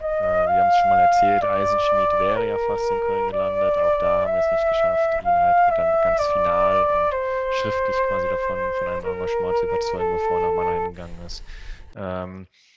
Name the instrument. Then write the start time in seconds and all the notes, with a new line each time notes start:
flute
0.00 D#5
0.46 F5
1.41 D5
2.35 A#4
3.31 D5
4.25 E5
5.24 F5
5.70 E5
6.18 D5
7.11 C5
9.03 A#4
9.97 A4